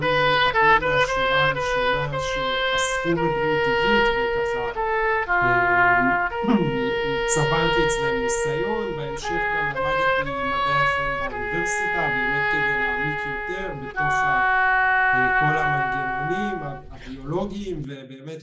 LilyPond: \new Staff \with { instrumentName = "oboe" } { \time 4/4 \tempo 4 = 114 b'4 a'8 b'8 c''4 b'4 | c''2 ais'2~ | ais'4 a'4 f'2 | ais'1~ |
ais'4. gis'4 c''4 cis''8~ | cis''4. gis'2~ gis'8~ | gis'2~ gis'8 fis'4.~ | fis'1 | }